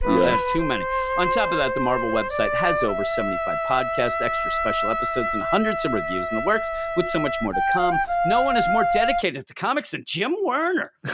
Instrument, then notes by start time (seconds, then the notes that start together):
flute
0.01 B4
0.58 C5
2.29 D5
2.87 E5
7.52 G5
7.78 F5
7.91 G5
8.06 F5